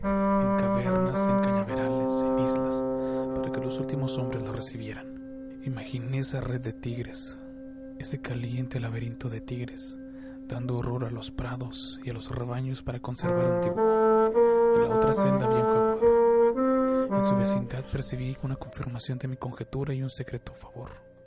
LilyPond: \new Staff \with { instrumentName = "bassoon" } { \time 4/4 \tempo 4 = 109 g4. fis8 g4 c4~ | c1~ | c8 c'2.~ c'8~ | c'1~ |
c'1~ | c'1 | f4 a4 ais4 a8 g8 | a4 ais4 c'4 g4 | }